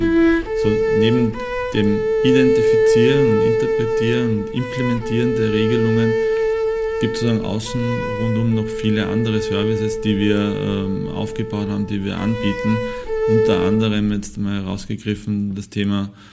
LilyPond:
\new Staff \with { instrumentName = "viola" } { \time 4/4 \tempo 4 = 138 e'4 a'2 b'4 | a'1~ | a'2~ a'8 b'4 a'8~ | a'1~ |
a'4. b'2 a'8~ | a'1~ | a'1 | b'2 a'2 | }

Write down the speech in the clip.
Und so neben dem Identifizieren und Interpretieren und Implementieren der Regelungen gibt es sozusagen außen rundum noch viele andere Services, die wir ähm, aufgebaut haben, die wir anbieten. Unter anderem jetzt mal herausgegriffen das Thema